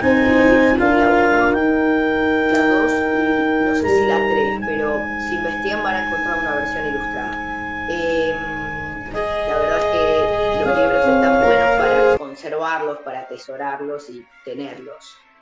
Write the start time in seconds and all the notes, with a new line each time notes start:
0.00 C4 D#4 C5 G#5
0.78 D4 F4 A#4 F5
1.52 D#4 G5
3.82 G3 A#5
4.56 G#3 C5 G#5
9.13 G#4 D#5
10.64 C#4 C#5 F5
11.02 C4
11.41 A#3 A#4
11.79 G#4 C5